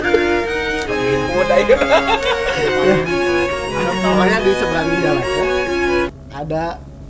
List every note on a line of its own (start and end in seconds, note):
0.00 0.43 D4
0.00 0.45 F4
0.00 0.85 A#4
0.00 0.46 F5
0.45 0.87 D#4
0.45 1.34 D#4
0.45 0.88 F#5
0.85 1.31 C4
0.85 1.29 G#4
0.85 1.75 G#5
1.30 1.76 G#3
1.30 2.20 G#4
1.30 1.73 C5
1.75 2.18 C#4
1.75 2.62 C#5
1.75 2.18 F5
2.18 2.62 A#3
2.18 2.61 A#4
2.18 3.05 F#5
2.61 3.06 D#4
2.61 3.05 F#4
2.61 3.05 C5
3.05 3.26 C#4
3.05 3.48 F4
3.05 3.70 C#5
3.05 3.48 G#5
3.26 3.47 B3
3.48 3.68 A#3
3.48 4.78 F#4
3.48 4.37 A#5
3.68 3.90 G#3
3.68 3.91 B4
3.93 4.36 F#3
3.93 4.14 C#5
4.14 4.36 A#4
4.36 4.78 B3
4.36 4.81 D#5
4.36 5.22 G#5
4.78 5.21 C#4
4.78 5.22 F4
4.78 5.87 C#5
5.22 5.43 A#3
5.22 5.65 F#4
5.22 5.42 A#5
5.42 5.65 B3
5.42 6.07 G#5
5.65 6.09 C#4
5.65 6.08 F4
5.87 6.08 B4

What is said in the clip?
Robin Hood ayeuna. Ya. Lanjut Nah, pokoknya di seberang jalan teh ada